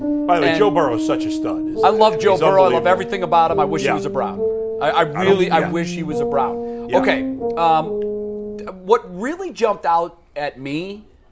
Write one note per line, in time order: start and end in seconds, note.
0.00 0.85 D4
0.85 1.72 D#4
1.74 2.61 A3
2.61 3.48 A#3
3.50 4.36 G3
4.36 5.23 A3
5.23 6.09 F3
6.10 6.92 A#3
6.92 7.36 C4
7.40 7.82 A#3
7.82 8.69 G#3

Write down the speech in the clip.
By the way, And- Joe Burrow is such a stud. I love Joe Burrow. I love everything about him. I wish he was a Brown. I, I really, I, yeah. wish he was a Brown. Yeah. Okay. Um, what really jumped out at me